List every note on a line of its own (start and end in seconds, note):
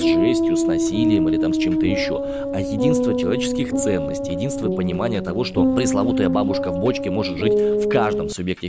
0.00 0.92 E4
0.92 1.85 D#4
1.87 2.77 C#4
2.77 3.70 B3
3.71 4.62 C#4
4.62 5.55 F#3
5.55 6.46 C4
6.46 7.38 C#4
7.39 8.32 G#3